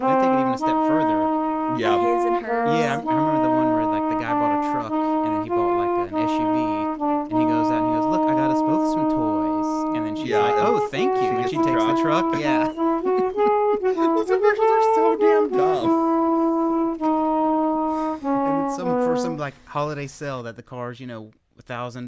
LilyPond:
\new Staff \with { instrumentName = "saxophone" } { \time 4/4 \tempo 4 = 99 c'4 dis'2 f'4 | ais4 dis'2 d'4 | dis'4 f'4 dis'4. d'8 | dis'1~ |
dis'4 gis'4 fis'4 e'4~ | e'8 dis'8 e'8 fis'8 gis'8. fis'16 e'8 fis'16 gis'16 | a'4 gis'8 fis'8 e'2 | dis'2 cis'4 b4 | }